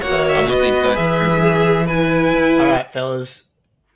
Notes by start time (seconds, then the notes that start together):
0.00 A#3 F#4 C#5 F#5
0.28 E5
0.49 B3 B4 D#5
0.93 E3 G#4 E5
1.42 G#4
1.86 E4 B4 G#5
2.33 E4